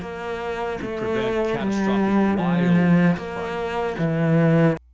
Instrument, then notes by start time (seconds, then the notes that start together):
cello
0.00 A#3
0.81 A3
1.59 G3
2.37 F3
3.17 A#3
3.98 E3